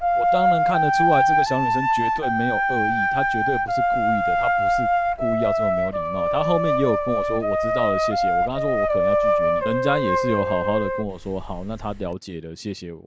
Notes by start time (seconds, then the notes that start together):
0.00 F5
0.72 G5
1.45 A5
2.21 G5
3.67 F5
5.17 E5
5.92 D5
7.40 D#5
8.10 F5
8.53 D#5
8.88 D5
9.60 C5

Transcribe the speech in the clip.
我当然看得出来，这个小女生绝对没有恶意，她绝对不是故意的，她不是。故意要这么没有礼貌，他后面也有跟我说，我知道了，谢谢。我跟他说，我可能要拒绝你，人家也是有好好的跟我说，好，那他了解了，谢谢我。